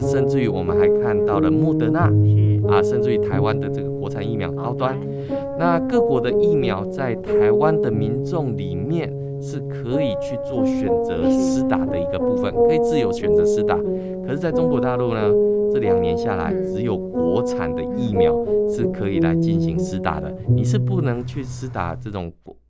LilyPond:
\new Staff \with { instrumentName = "tuba" } { \time 4/4 \tempo 4 = 91 cis4 gis4 dis4 gis,4 | gis4 cis2. | cis'8 c'8 ais8 gis8 fis4 gis4 | cis2. cis'4 |
c'8 ais8 c'4 cis'8 b8 ais4 | gis4 fis4 b4 gis4 | ais4 fis4 b4. ais8 | gis8 fis8 e4 fis4 b,4 | }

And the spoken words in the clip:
甚至于我们还看到了莫德纳，是。啊，甚至于台湾的这个国产疫苗高端，高端。那各国的疫苗在台湾的民众里面是可以去做选择施打的一个部分，可以自由选择施打。可是，在中国大陆呢，这两年下来，只有国产的疫苗是可以来进行施打的，嗯、你是不能去施打这种